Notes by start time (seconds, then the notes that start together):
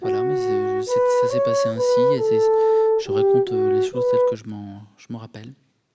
0.02 F#4
0.87 B4
1.29 C#5
1.75 B4
2.17 A4
3.06 G4
3.46 F#4
3.93 B4